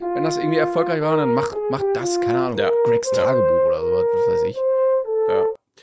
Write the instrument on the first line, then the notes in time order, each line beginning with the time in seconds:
horn
0.00 F4
1.00 A#4
1.52 G#4
1.78 G4
1.99 F4
2.54 A#4
3.04 C5
3.77 A#4
4.54 C5
5.04 A4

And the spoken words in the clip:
Wenn das irgendwie erfolgreich war, dann mach, mach das, keine Ahnung, Ja. Gregs. Tagebuch oder sowas, was weiß ich. ja.